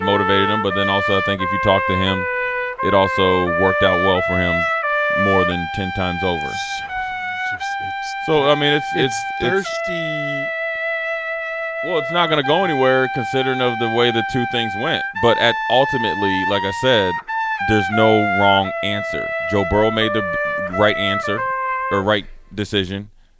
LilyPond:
\new Staff \with { instrumentName = "trumpet" } { \time 4/4 \tempo 4 = 87 a'4 d''4 c''4 b'4 | c''4 d''4 e''4 d''4 | g''2 fis''4 g''4~ | g''2 e''2~ |
e''2 g''2~ | g''2 a''2 | ais''4 a''8 g''8 f''4 e''4~ | e''4 d''4 e''8. d''16 c''4 | }